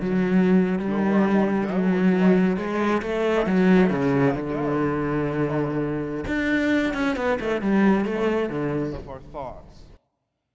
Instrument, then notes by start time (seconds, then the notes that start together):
cello
0.00 F#3
0.79 G3
1.68 F#3
2.56 G#3
3.02 A3
3.46 F#3
3.90 C#3
4.34 D3
6.27 D4
6.93 C#4
7.16 B3
7.40 A3
7.61 G3
8.04 A3
8.49 D3